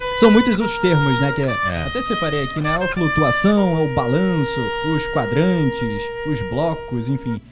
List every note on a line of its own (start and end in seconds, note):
0.00 0.57 B4
0.59 1.47 A#4
1.47 1.72 D5
1.72 2.60 D#5
2.64 2.78 D5
2.80 2.95 C5
2.95 3.54 D5
3.56 7.37 A#4